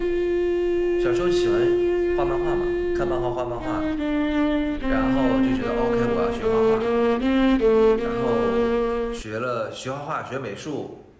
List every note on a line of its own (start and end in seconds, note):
0.00 3.59 F4
3.59 3.98 D#4
3.98 4.78 D4
4.81 5.61 C4
5.61 6.41 A#3
6.41 6.81 A3
6.81 7.20 A#3
7.20 7.60 C4
7.60 7.99 A3
7.99 9.19 A#3